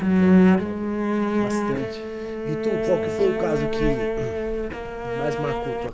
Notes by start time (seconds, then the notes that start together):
0.00 F#3
0.58 G#3
1.76 A3
4.72 A#3